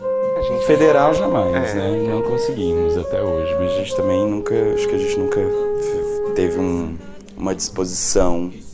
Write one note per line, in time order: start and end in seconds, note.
0.00 1.71 C5
1.74 2.57 A#4
2.57 3.00 G#4
3.01 3.86 C#5
3.88 4.31 C5
4.32 6.89 G#4